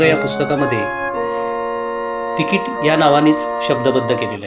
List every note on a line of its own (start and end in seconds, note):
0.00 0.56 C#3
0.00 0.55 G#3
0.00 2.75 C#5
0.00 0.29 F5
0.29 0.56 F#5
0.56 1.11 C#4
0.56 4.36 F4
0.56 1.11 G#5
1.13 4.36 A#3
1.13 4.36 A#5
2.75 4.36 D5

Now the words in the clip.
या पुस्तकामध्ये तिकीट या नावानेच शब्दबद्ध केलेलं